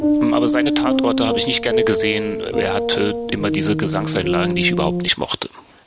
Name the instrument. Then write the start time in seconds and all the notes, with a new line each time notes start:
tuba
0.00 D4
0.85 C4
1.27 A#3
1.67 A3
2.52 A#3
3.37 D#3
4.23 F3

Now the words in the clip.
Aber seine Tatorte habe ich nicht gerne gesehen. Er hatte immer diese Gesangseinlagen, die ich überhaupt nicht mochte.